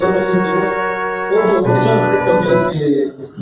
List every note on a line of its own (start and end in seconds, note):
0.00 1.64 F#3
0.00 1.35 F#4
0.00 1.61 A#4
0.00 1.64 C#5
1.35 1.62 E4
1.61 2.18 B2
1.61 2.46 D4
1.61 2.16 F#4
1.61 2.72 B4
2.17 2.45 B3
2.17 2.72 B4
2.46 2.72 C#4
2.46 2.72 E4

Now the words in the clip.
Salmo 109, 8, que son los textos que se,